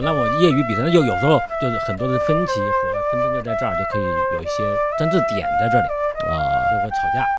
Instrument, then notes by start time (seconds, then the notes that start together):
flute
0.01 D5
0.50 E5
0.99 F5
1.49 E5
1.98 D5
2.47 C5
2.93 D5
3.46 E5
3.91 C5
4.44 D5
4.91 E5
5.41 F5
5.88 D5
6.14 D#5
6.37 F5
6.89 G5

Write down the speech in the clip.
那我业余比赛，那就有时候就是很多的分歧和纷争就在这儿，就可以有一些争执点在这里，啊，就会吵架。